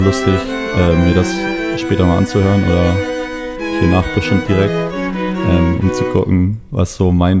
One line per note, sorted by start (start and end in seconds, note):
0.00 0.22 C4
0.00 0.67 C4
0.00 0.47 G4
0.00 0.44 E5
0.24 0.46 B3
0.46 0.90 A3
0.46 1.34 C5
0.46 0.89 F#5
0.70 0.90 D4
0.89 1.12 E3
0.89 2.23 E4
0.89 1.78 G5
1.12 1.34 F#3
1.34 1.56 G3
1.34 5.33 B4
1.57 1.78 A3
1.78 3.56 B3
1.78 3.58 F#5
2.25 3.58 D#4
3.57 4.00 G#3
3.57 3.99 E4
3.57 4.02 G#5
3.99 4.45 D#3
3.99 4.21 D#4
3.99 4.46 F#5
4.22 4.44 B3
4.47 4.92 E3
4.47 4.93 G#4
4.47 4.66 E5
4.66 4.88 D#5
4.90 5.80 F#3
4.90 5.14 C#4
4.90 5.12 C#5
5.12 5.35 D#4
5.12 5.34 B4
5.33 5.80 E4
5.33 5.77 A#4
5.33 5.79 C#5
5.81 6.25 B2
5.81 6.26 D#4
5.81 6.25 F#4
5.81 6.25 B4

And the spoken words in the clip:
lustig, äh, mir das später mal anzuhören oder hiernach bestimmt direkt, ähm, um zu gucken, was so mein